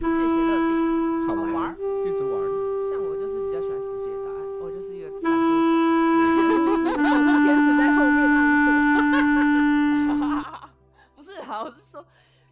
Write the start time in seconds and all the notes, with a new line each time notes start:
0.01 E4
1.74 G4
5.22 E4
6.94 D4